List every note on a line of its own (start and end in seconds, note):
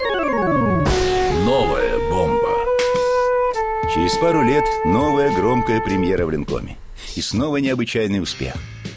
0.00 0.87 C#5
0.87 1.30 F#4
1.30 1.74 G#4
1.78 2.65 A#4
2.65 3.53 B4
3.54 6.18 A4